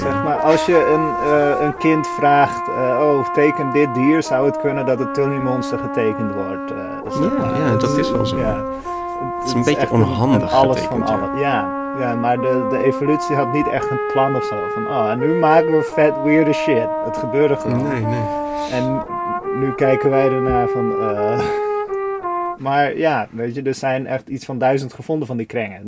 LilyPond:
\new Staff \with { instrumentName = "trombone" } { \time 4/4 \tempo 4 = 85 cis'8 dis'8 f'4 fis'8 f'4.~ | f'2 dis'4 cis'4~ | cis'2 c'2~ | c'8 f'2 dis'4 cis'8~ |
cis'4. c'4 f'4 gis'8~ | gis'4. ais'4 dis'4.~ | dis'4. d'4 dis'8 f'8 g'8 | gis'8 g'4. gis'4 g'8 f'8 | }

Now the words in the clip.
Zeg ja. maar, als je een, eh, een kind vraagt, eh, oh, teken dit dier, zou het kunnen dat het Tullymonster getekend wordt. eh, zeg Ja, maar. ja, dat is wel zo. Het een beetje onhandig alles getekend, van ja. alles. Ja. ja, maar de, de evolutie had niet echt een plan of zo. Van, oh, en nu maken we vet weirde shit. Het gebeurde gewoon. Nee, nee. En nu kijken wij ernaar van. eh, maar ja, weet je, er zijn echt iets van duizend gevonden van die krengen.